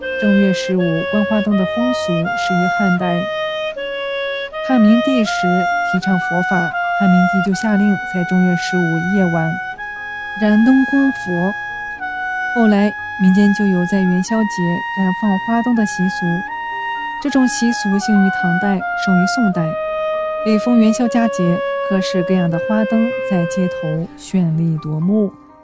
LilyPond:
\new Staff \with { instrumentName = "clarinet" } { \time 4/4 \tempo 4 = 80 c''4 cis''4 dis''4 f''4 | dis''4 cis''4 dis''4 f''4 | fis''4 f''4 fis''2~ | fis''4 gis''2. |
fis''4 gis''2 ais''4~ | ais''4 gis''4 ais''4 gis''4 | fis''4 f''4 dis''2 | cis''2 c''2 | }